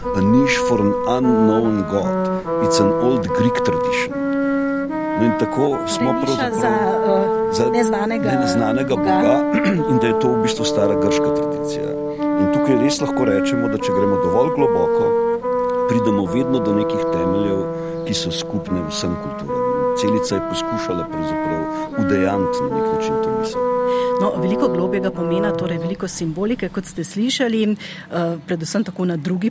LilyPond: \new Staff \with { instrumentName = "bassoon" } { \time 4/4 \tempo 4 = 74 b4. a8 gis8 fis8 e4 | b4 cis'4 dis'4 e'4 | a2 cis'4 d'4 | a4 d2 d'4 |
cis'4 b4 ais4 b4 | e2. gis4 | b4 e'4 dis'4 cis'8 b8 | a4 b4 b,4 e4 | }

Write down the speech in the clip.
a niche for an unknown god. It's an old Greek tradition. No in tako torej, smo pravzaprav za, uh, za neznanega, neznanega boga. boga in da je to v bistvu stara grška tradicija. In tukaj res lahko rečemo, da če gremo dovolj globoko, pridemo vedno do nekih temeljev, ki so skupne vsem kulturam. In celica je poskušala udejaniti na nek način to misel. No, veliko globjega pomena, torej veliko simbolike, kot ste slišali, eh, predvsem tako na drugi